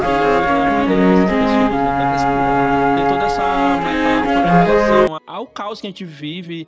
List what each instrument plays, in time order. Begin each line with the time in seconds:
0.00 cello C#4, viola G#4, flute C#5 F5
0.22 cello C4
0.44 cello A#3, viola C#4
0.68 cello G#3
0.85 cello F#3, flute A#4 D#5
1.27 cello G#3, viola C4, flute G#4
1.69 cello C#3, viola C#4, flute F5
3.39 cello C#4
3.81 cello C4, viola D#4, flute G#5
4.23 viola C#4, cello C#4, flute F5
4.42 cello F3, viola G#4, flute C#5
4.65 cello G#3, flute C5 D#5
4.88 viola F#4